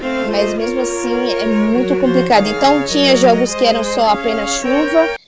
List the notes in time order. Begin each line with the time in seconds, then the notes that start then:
0.00 A3 C4 C5 F5
0.25 F4 D#5
0.55 A#3 A#4 C#5
1.44 G#3
1.72 F#3 F#4
2.03 F3 C5
2.28 D#3 G#4 C#5 F5
2.62 C#3
2.86 F#3 A#4 D#5
3.45 G#3 G#4 C5
4.04 C#4 C#5 F5
4.61 C4 A#4 G5
4.91 A#3